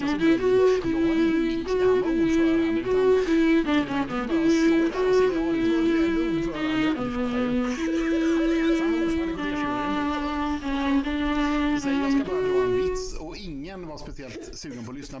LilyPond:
\new Staff \with { instrumentName = "viola" } { \time 4/4 \tempo 4 = 147 d'8 e'8 fis'4 e'2 | fis'4 e'2 fis'4 | e'4 d'8 cis'8 b8 e'4. | fis'4 e'2. |
dis'4 b2 e'4~ | e'2. d'4~ | d'2 cis'4 d'4~ | d'4 cis'4 fis'2 | }